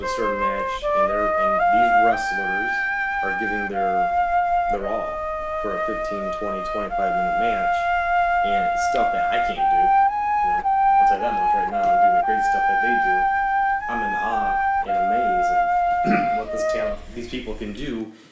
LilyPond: \new Staff \with { instrumentName = "flute" } { \time 4/4 \tempo 4 = 113 c''4. d''8 dis''4 f''4 | g''2. f''4~ | f''4 dis''2.~ | dis''4 f''2.~ |
f''2 g''4 gis''4 | g''4 gis''4 f''4 g''4~ | g''2 gis''4 g''4 | f''2. dis''4 | }